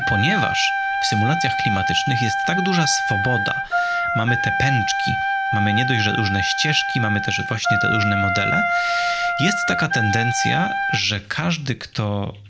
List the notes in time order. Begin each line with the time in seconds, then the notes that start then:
0.00 G5
3.70 F5
4.26 G5
7.64 F5
9.89 G5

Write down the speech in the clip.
ponieważ w symulacjach klimatycznych jest tak duża swoboda, mamy te pęczki, Mamy nie dość, że różne ścieżki, mamy też właśnie te różne modele. Jest taka tendencja, że każdy, kto